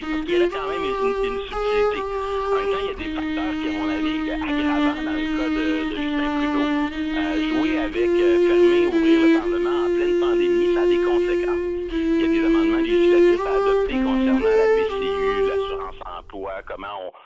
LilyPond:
\new Staff \with { instrumentName = "viola" } { \time 4/4 \tempo 4 = 121 dis'8 f'8 g'2 gis'4 | g'2 dis'2~ | dis'4 d'4 dis'2 | d'2 dis'2 |
f'2 e'4 f'4~ | f'1 | e'2 f'4 g'4 | c'4 a'4 g'2 | }